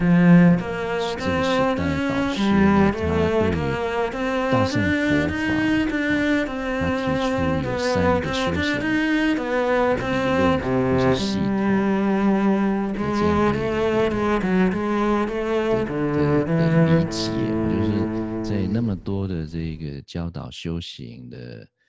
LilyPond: \new Staff \with { instrumentName = "cello" } { \time 4/4 \tempo 4 = 102 f4 ais4 c'4 cis'4 | g4 a4 ais4 c'4 | d'4 dis'4 d'4 c'4~ | c'4 b4 c'8 d'8 dis'4 |
b4 c'4 c4 g4~ | g2 gis4 a4 | gis8 fis8 gis4 a4 d4 | e4 a,2. | }